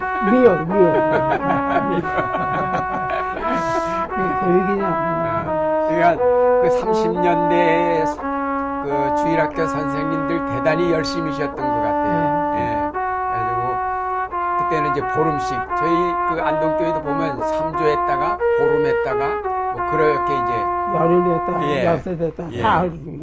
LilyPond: \new Staff \with { instrumentName = "trombone" } { \time 4/4 \tempo 4 = 88 fis'4 dis'4 cis'4 fis'4~ | fis'4 e'4 fis'4 e'4 | dis'4 b4 a8 d'4. | cis'4 d'4 cis'2~ |
cis'4 d'2 fis'4~ | fis'4 f'4 fis'4 f'4 | dis'4 cis'8 dis'8 f'4 ais'4 | gis'8 fis'8 f'2. | }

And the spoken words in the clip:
미워, 미워. 그, 그 얘기냐. 어, 그러니까 그 30년대에 그 주일학교 선생님들 대단히 열심히셨던 것 같아요. 네. 예. 그래가지고 그때는 이제 보름씩 저희 그 안동교회도 보면 3주 했다가 보름 했다가 뭐 그렇게 이제 열흘 됐다, 예. 열세 됐다, 예. 사흘.